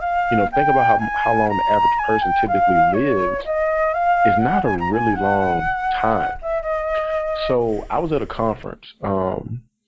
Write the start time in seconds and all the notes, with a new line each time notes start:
0.00 F5
0.51 G5
0.98 G#5
1.49 A#5
1.98 G#5
2.22 G5
2.47 F5
2.93 C#5
3.44 D#5
3.93 F5
4.38 F#5
4.64 G#5
4.80 A#5
4.92 G#5
5.15 F#5
6.42 E5
6.62 D#5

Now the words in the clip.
You know, think about how how long the average person typically lives. Is not a really long time. So I was at a conference um,